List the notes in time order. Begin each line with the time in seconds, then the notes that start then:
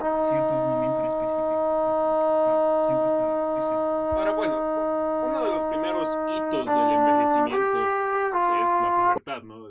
0.00 D#4
6.66 D4
7.51 G4
8.33 F4